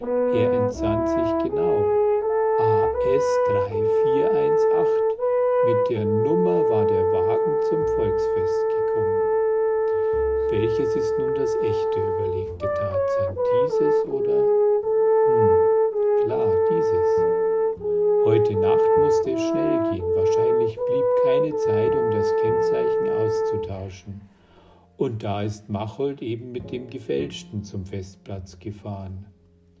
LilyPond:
\new Staff \with { instrumentName = "horn" } { \time 4/4 \tempo 4 = 81 b4 e'4 gis'4 a'4 | b'4 a'2 b'4 | a'1~ | a'1~ |
a'4 d''8 cis''8 b'8 a'8 gis'4 | a'4. gis'8 a'2 | gis'4 a'4 e'4 a'4 | b'4 a'2. | }